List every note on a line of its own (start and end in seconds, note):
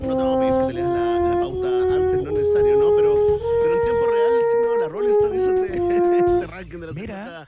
0.00 0.72 C4
0.72 1.48 F4
1.49 2.25 F#4
2.27 3.40 G#4
3.40 4.92 A#4
4.93 5.30 G#4
5.30 5.68 F#4
5.69 6.45 F4